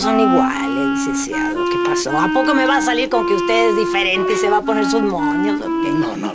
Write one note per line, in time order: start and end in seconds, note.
0.01 0.51 C4
0.51 1.28 C#4
1.29 1.54 D#4
1.54 2.05 F4
2.05 3.08 D#4
3.10 4.10 F4
4.10 4.60 F#4
4.60 5.12 C#4
5.15 5.61 D4
5.61 6.12 E4